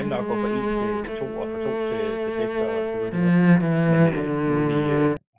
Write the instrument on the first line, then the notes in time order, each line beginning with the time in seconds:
cello
0.00 G#3
1.07 A3
3.12 F3
3.60 E3
4.15 D3